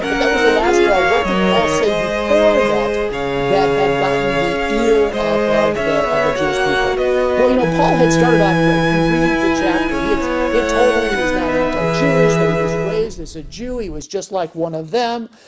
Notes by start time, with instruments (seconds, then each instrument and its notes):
0.00 cello A#3, viola C#4, violin A#4 F#5
0.32 cello C4, viola D#4
0.61 cello C#4, viola F4, violin G#4 F5
0.94 cello A#3, viola F#4, violin C#5
1.09 viola G#4
1.23 cello F#3, viola A#4, violin D#5
1.56 cello D#3
1.85 cello G#3, viola G#4, violin C5
3.10 cello C#3, violin C#5 F5
4.47 cello C#4
5.11 cello G#3, violin C5 D#5
5.74 cello C#4, violin C#5 E5
6.04 cello B3
6.35 cello A#3, viola F#4, violin F#5
6.96 cello B3, violin B4 D#5
7.58 cello E3, viola E4, violin G#5
9.28 cello E4
9.57 cello D#4
9.90 cello C#4, violin C#5
10.20 cello B3
10.50 cello A3, violin F#5
11.15 cello B3, viola D#4, violin B4
11.47 violin E5
11.76 cello E3, viola G#4